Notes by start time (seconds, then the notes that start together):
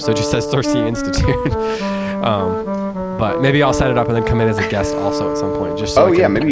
0.00 D3
0.61 D4
0.91 C#4
1.20 B3
1.48 A3
1.78 G3
2.35 A3
2.64 G3
2.93 F#3
3.24 E3
3.57 D3
4.13 A3
4.72 D3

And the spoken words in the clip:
So it just says Circe Institute. um, but maybe I'll set it up and then come in as a guest also at some point. Just so oh yeah, maybe